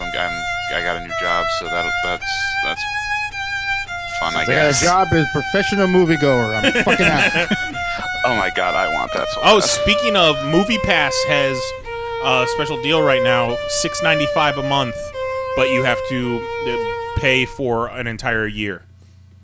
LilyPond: \new Staff \with { instrumentName = "violin" } { \time 4/4 \tempo 4 = 109 f''2 e''4 f''4 | g''4 gis''4 g''4 f''4~ | f''4 g''2 fis''4~ | fis''8 f''8 gis''8 fis''8 f''8 fis''4 f''8~ |
f''8 dis''4 d''4 dis''4 c''8~ | c''4. ais'2 c''8~ | c''8 d''2. c''8~ | c''4. ais'2~ ais'8 | }